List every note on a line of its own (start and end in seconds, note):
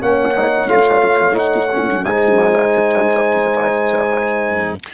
0.00 0.67 A#3
0.00 0.34 C#4
0.00 2.05 C#5
0.00 0.68 F#5
0.37 0.68 D#4
0.67 2.03 A3
0.67 1.33 F4
0.67 1.36 F5
1.33 1.67 D#4
1.33 2.04 F#5
1.71 2.05 C#4
2.04 4.75 G#3
2.04 4.75 D#4
2.04 4.75 C5
2.04 4.75 G#5